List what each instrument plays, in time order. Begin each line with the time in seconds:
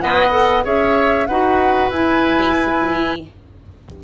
0.00 bassoon B3, clarinet B4, oboe D#5, flute F#5
0.31 clarinet A4
0.63 bassoon C#4, clarinet G#4, oboe C#5, flute E5
1.26 bassoon D#4, clarinet F#4, oboe B4, flute F#5
1.90 bassoon E4, clarinet E4, flute G#5